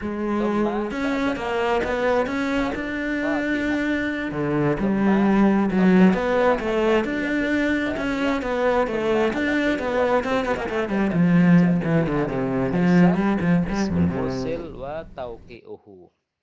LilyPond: \new Staff \with { instrumentName = "cello" } { \time 4/4 \tempo 4 = 132 gis2 cis'4 ais4 | b4 cis'4 d'2~ | d'4. d4 g4.~ | g8 fis4 b4 a4 d'8~ |
d'4. cis'4 b4 a8~ | a8 d'4 b4 c'8 b16 ais16 a8 | g8 f4. e8 d8 c4 | f4 g8 f8 g8 f,8 c4 | }